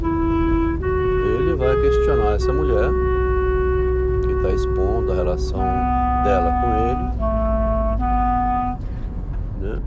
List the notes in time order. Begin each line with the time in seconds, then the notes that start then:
0.00 E4
0.78 F#4
1.57 G#4
2.37 F#4
5.54 B3
7.17 A3
7.97 B3